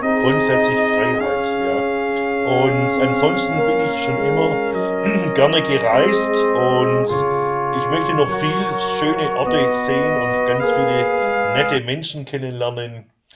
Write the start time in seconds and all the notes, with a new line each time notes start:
0.00 C4 D#4 G#4 D#5
1.20 C#4 F5
2.95 C4
3.55 A#3 A#4
4.16 G#3
4.72 F#3 D#5
5.88 G#3 C4 G#4
7.08 C#3 F4 C#5
8.26 F#3 F#4 A#4
9.41 B3 B4 D#5
10.59 A#3 G#4 F5
11.20 G#3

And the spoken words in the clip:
Grundsätzlich Freiheit, ja. Und ansonsten bin ich schon immer gerne gereist und ich möchte noch viel schöne Orte sehen und ganz viele nette Menschen kennenlernen